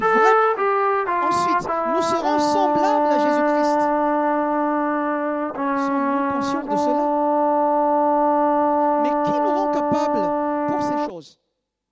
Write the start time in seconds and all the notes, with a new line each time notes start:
0.00 A4
0.56 G4
1.07 F4
1.67 E4
2.21 D4
5.55 C#4
6.65 D4